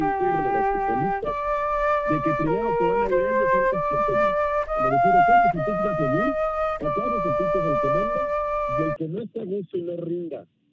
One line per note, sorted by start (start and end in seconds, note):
0.00 1.22 G4
1.23 2.46 D5
2.46 3.08 A#4
3.10 3.72 C5
3.72 4.65 D5
4.66 4.90 D#5
4.90 5.52 F5
5.55 6.79 D#5
6.82 8.96 D5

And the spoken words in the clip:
interno a los futbolistas de que primero se van a ir ellos antes que el técnico. Como decir, acá pitch va a seguir, acá pitch es el que manda, y el que no está a gusto y no rinda,